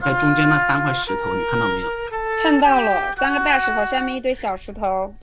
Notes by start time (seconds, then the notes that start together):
0.00 F4
1.07 A#4
2.11 A4
2.63 G4
3.16 F#4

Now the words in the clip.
在中间那三块石头，你看到没有？看到了，三个大石头，下面一堆小石头。